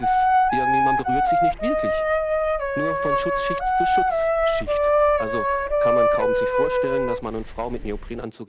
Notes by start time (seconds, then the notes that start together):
0.00 F#5
0.49 G#5
1.03 F#5
1.26 F5
1.58 D#5
2.59 C#5
3.59 F#5
4.10 E5
4.66 D5
5.17 C#5
5.69 D5
6.18 B4